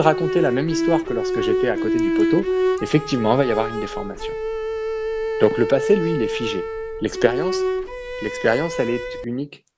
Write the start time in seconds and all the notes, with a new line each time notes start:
0.00 F#4
0.68 E4
1.06 F#4
1.74 E4
2.43 F#4
2.77 G#4
4.19 A4
7.14 F#4
7.87 B4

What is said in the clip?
raconter la même histoire que lorsque j'étais à côté du poteau, effectivement, il va y avoir une déformation. Donc le passé, lui, il est figé. L'expérience, l'expérience, elle est unique